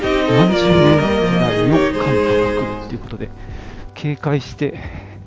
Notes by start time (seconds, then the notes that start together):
0.00 C4 D#4 G4 D#5
0.26 A4
0.47 A#3 F4 A#4 D5
0.73 G#3
0.97 G3 A#3 D#5
1.21 F3
1.44 D#3 D#4 G#4
1.70 G4 C#5
1.92 G#3 G#4 C5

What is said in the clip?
何十年来の寒波が来るっていうことで、警戒して